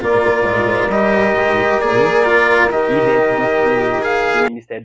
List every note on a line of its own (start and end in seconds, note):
0.00 0.43 A#3
0.00 0.90 F4
0.00 4.48 A#4
0.00 0.90 D5
0.43 0.88 G#3
0.88 1.33 G3
0.88 1.81 G4
0.88 1.80 D#5
1.33 1.78 G#3
1.80 2.71 A#3
1.80 2.24 G#4
1.80 2.69 D5
2.24 2.69 F4
2.70 4.48 D#3
2.70 4.02 G4
2.70 4.04 D#5
4.02 4.46 G#4
4.02 4.48 F5